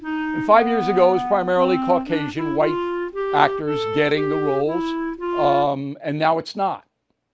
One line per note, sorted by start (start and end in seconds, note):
0.00 0.51 D#4
0.51 1.54 B3
1.54 2.06 C4
2.06 2.32 D4
2.35 2.59 E4
2.59 3.11 F4
3.12 3.63 G4
3.63 4.14 A4
4.14 4.64 G4
4.64 5.16 E4
5.17 5.66 F4